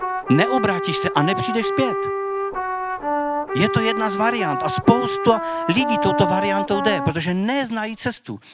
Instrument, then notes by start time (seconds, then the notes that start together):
trombone
0.00 F#4
0.26 G4
1.14 F#4
1.60 G4
2.54 F#4
3.01 D4
3.48 G4
4.38 F#4
4.85 G4
5.31 E4
5.78 D4
6.69 C#4